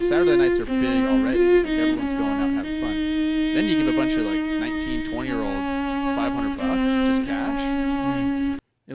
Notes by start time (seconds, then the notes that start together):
0.00 F4
0.67 C4
1.33 F4
1.64 D#4
1.98 C#4
2.63 D#4
5.26 C#4
6.59 C4
7.26 C#4